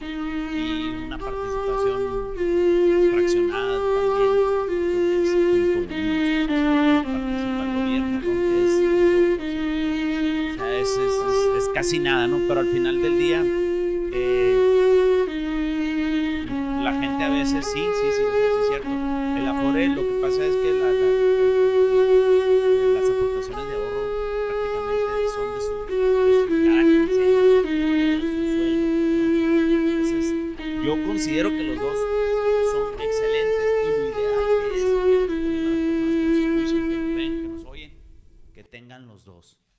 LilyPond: \new Staff \with { instrumentName = "viola" } { \time 4/4 \tempo 4 = 51 dis'4 g'4 f'4 g'4 | f'4 dis'8 d'8 c'4 f'4 | dis'4 g'4 f'2 | fis'4 dis'4 cis'4 gis'4 |
cis'4 fis'2. | gis'2 fis'8 e'8 fis'8 dis'8 | e'2 dis'4 gis'4 | a'4 gis'8 fis'8 e'2 | }